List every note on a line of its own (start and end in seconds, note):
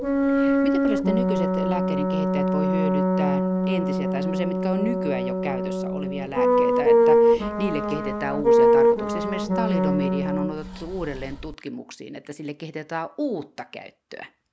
0.00 1.02 C#4
1.02 6.29 F#3
6.33 6.83 B3
6.83 7.36 A#3
7.39 8.43 G#3
8.43 8.95 A#3
8.95 9.47 G#3
9.47 10.52 F#3